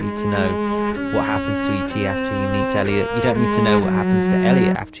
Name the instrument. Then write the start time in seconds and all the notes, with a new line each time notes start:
cello
0.00 G#3
0.95 C#4
1.90 C4
2.87 A#3
3.35 G#3
3.82 F#3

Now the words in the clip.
need to know what happens to ET after he meets Elliot. You don't need to know what happens to Elliot after